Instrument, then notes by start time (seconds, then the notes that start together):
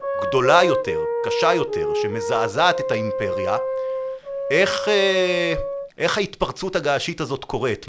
horn
0.00 C#5
0.42 C5
0.83 A#4
1.67 G#4
2.09 A#4
2.54 C5
4.23 C#5